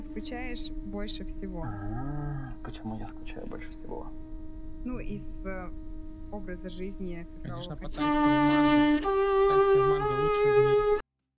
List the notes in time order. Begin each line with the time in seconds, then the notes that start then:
0.00 D#4
8.00 D4
9.03 G4
10.00 G#4